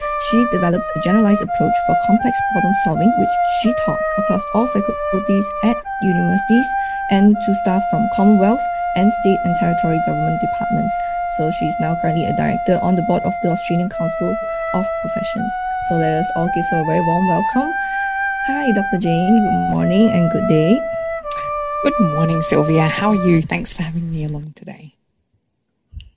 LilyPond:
\new Staff \with { instrumentName = "flute" } { \time 4/4 \tempo 4 = 82 d''4 dis''4 f''4 g''4 | f''4 dis''4 d''2 | g''2 f''2~ | f''1~ |
f''2. e''4~ | e''4 fis''4. g''8 a''4 | g''2 fis''4 e''4~ | e''4 d''2. | }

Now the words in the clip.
she developed a generalized approach for complex problem solving, which she taught across all faculties at universities and to staff from Commonwealth and state and territory government departments. So she's now currently a director on the board of the Australian Council of Professions. So let us all give her a very warm welcome. Hi, Dr. Jane. Good morning and good day. Good morning, Sylvia. How are you? Thanks for having me along today.